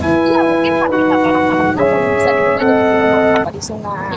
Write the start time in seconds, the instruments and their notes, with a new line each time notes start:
0.00 trombone E4, tuba E4, horn B4, trumpet G#5
0.88 tuba D#4, trombone F#4, trumpet F#5
1.75 tuba C#4, trombone G#4, horn C#5, trumpet E5
2.59 tuba C4, trombone A4, horn D#5, trumpet F#5